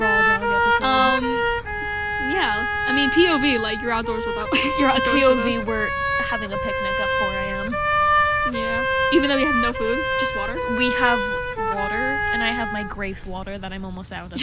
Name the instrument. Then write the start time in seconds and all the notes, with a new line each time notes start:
oboe
0.00 A4
0.40 A#4
0.81 C5
1.21 A#4
1.64 G#4
4.03 A#4
4.44 C5
5.66 C#5
6.51 C5
7.70 D5
8.52 C5
9.32 D5
9.73 C5
10.55 B4
11.56 A4
11.75 G#4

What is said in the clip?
raw dog episode. Um, yeah. I mean POV, like you're outdoors without you're outdoors. POV, we're having a picnic at 4 a.m. Yeah. Even though we have no food, just water. We have water, and I have my grape water that I'm almost out of.